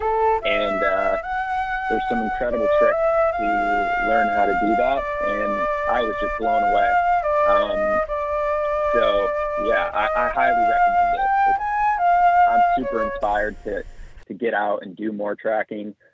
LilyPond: \new Staff \with { instrumentName = "flute" } { \time 4/4 \tempo 4 = 145 a'4 e''2 fis''4~ | fis''2 d''4 e''4 | f''1 | d''2.~ d''8 f''8~ |
f''4. d''4 dis''4 d''8~ | d''1 | dis''4 f''2 g''4 | gis''4 f''2 cis''4 | }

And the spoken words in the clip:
And uh, there's some incredible tricks to learn how to do that. And I was just blown away. Um, so yeah, I, I highly recommend it. It's I'm super inspired to to get out and do more tracking.